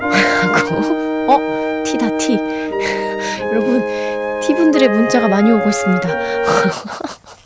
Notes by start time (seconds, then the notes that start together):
0.00 D4 F4 A#4 F5
0.66 D#4 G5
2.69 G3 A#5
3.36 G#3 C5 G#5
4.72 G#4 D#5
5.38 C#4 C#5 F5
6.04 A#4 G5
6.11 A#3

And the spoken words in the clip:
하고, 어, 티다, 티. 여러분, 티분들의 문자가 많이 오고 있습니다.